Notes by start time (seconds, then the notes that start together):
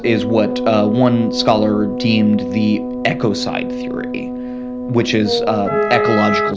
0.00 B3 F#4 B4 D#5
5.24 A#3
5.64 G#3 G#4 E5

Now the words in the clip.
is what uh, one scholar deemed the ecocide theory, which is um, ecological